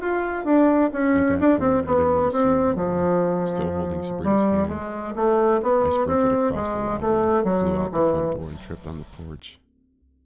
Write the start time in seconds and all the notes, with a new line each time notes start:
0.00 F4
0.44 D4
0.92 C#4
1.39 D4
1.59 C4
1.86 B3
2.32 C4
2.75 F3
4.23 G3
4.68 G#3
5.15 A3
5.62 B3
6.07 C4
6.54 G#3
7.00 A3
7.43 F#3
7.91 E3